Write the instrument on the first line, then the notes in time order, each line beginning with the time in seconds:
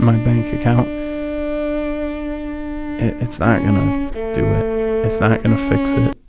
viola
0.00 D4
3.42 C#4
4.14 A3
5.45 C#4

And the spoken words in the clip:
in my bank account, it, it's not going to do it. It's not going to fix it.